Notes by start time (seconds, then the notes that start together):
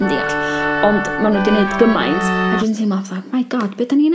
0.00 D3 D4 F#4 A4
1.30 G3 G4 B4
1.65 E4 C#5
1.96 F#3 F#4 A4 D#5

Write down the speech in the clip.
yn deall. Ond maen nhw wedi gwneud gymaint a dwi'n teimlo fatha my god beth da ni'n